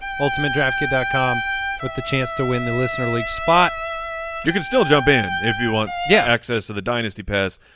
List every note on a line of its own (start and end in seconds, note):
0.00 1.79 G5
1.79 4.47 E5
4.48 5.82 G5
5.86 6.31 F5